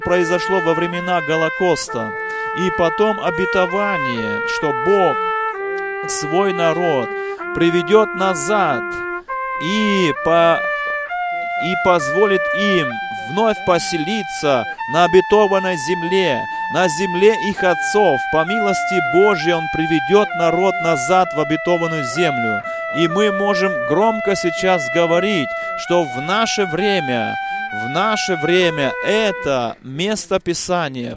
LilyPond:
\new Staff \with { instrumentName = "trumpet" } { \time 4/4 \tempo 4 = 65 a'4 c''4 a'4. ais'8 | c''8 ais'8 a'4 g'2 | f'2 c''4 d''4 | f''4 d''4 g''2 |
a''2. g''4 | f''4 g''4 f''4 e''4 | f''8 e''8 d''4 e''2 | fis''4 g''4 fis''4 b'4 | }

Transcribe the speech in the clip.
произошло во времена Голокоста. И потом обетование, что Бог свой народ приведет назад и по и позволит им вновь поселиться на обетованной земле, на земле их отцов. По милости Божьей Он приведет народ назад в обетованную землю. И мы можем громко сейчас говорить, что в наше время, в наше время это место Писания